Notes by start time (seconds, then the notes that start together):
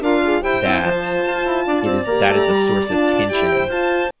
0.00 D4 F4 A#4 F5
0.24 G#4
0.40 E4 G4 C5 G5
0.63 C4 E4
0.82 F3 F4 A5
1.26 F4
1.45 E4
1.66 D4 D5
1.84 C4
2.04 A#3 G4 A#5
2.27 A3
2.47 G3
2.88 D4 F4 A5
3.27 E4 G4 G5
3.51 C5
3.68 F4 A5